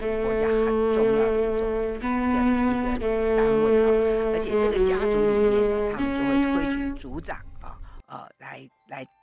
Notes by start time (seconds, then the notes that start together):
0.00 A3
2.01 B3
3.00 A3
4.49 G#3
4.74 F#3
4.99 G#3
5.97 C#4